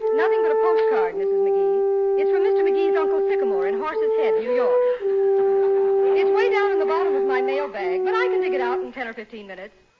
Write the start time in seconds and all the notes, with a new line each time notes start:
0.00 A4
1.12 G4
3.91 A4
4.44 B4
5.00 G4
7.78 F#4